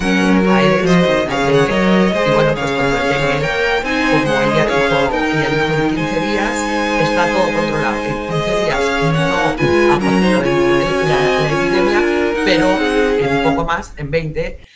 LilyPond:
<<
  \new Staff \with { instrumentName = "violin" } { \time 4/4 \tempo 4 = 141 fis''4 cis''4 dis''4 f''8 fis''8 | dis''2 f''2 | g''4 gis''4 fis''8 dis''8 f''4 | g''2 gis''2~ |
gis''2.~ gis''8 dis''8~ | dis''8 f''4 fis''4 gis''4 ais''8~ | ais''8 gis''2.~ gis''8~ | gis''4 fis''2 f''4 | }
  \new Staff \with { instrumentName = "violin" } { \time 4/4 ais'2 c''4 cis''4~ | cis''4 c''4 cis''2~ | cis''4 c''2 cis''8 c''8 | ais'2 c''2~ |
c''1~ | c''8 cis''2 b'4 ais'8 | c''8 cis''4. dis''4 cis''8 b'8 | ais'2 gis'2 | }
  \new Staff \with { instrumentName = "viola" } { \time 4/4 cis'4 fis'2 gis'4 | ais'4 gis'2. | ais'4 dis'4 gis'2 | dis'1~ |
dis'2.~ dis'8 gis'8~ | gis'4. cis'8 dis'8 f'4 cis'8 | dis'8 f'4 fis'4. f'4~ | f'4 dis'2 cis'4 | }
  \new Staff \with { instrumentName = "cello" } { \time 4/4 fis2 f8 dis8 cis4 | fis4 gis4 cis4 cis'8 c'8 | ais4 c'4 gis4 cis'4 | dis'4 dis4 gis2~ |
gis1~ | gis8 cis'4 ais4 gis4 fis8~ | fis8 cis4 cis'8 c'4 cis'4 | d'4 dis'4 c'4 cis'4 | }
>>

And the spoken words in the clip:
eh, Aedes, contra el dengue, y bueno, pues contra el dengue, como ella dijo, ella dijo en 15 días está todo controlado. En 15 días no ha controlado la, la epidemia, pero en poco más, en 20,